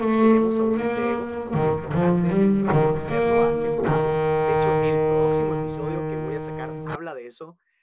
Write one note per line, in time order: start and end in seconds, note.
0.00 0.77 A3
0.77 1.53 A#3
1.53 1.92 D#3
1.94 2.29 F3
2.29 2.68 G3
2.72 3.08 D#3
3.08 3.85 A#3
3.86 6.94 D#3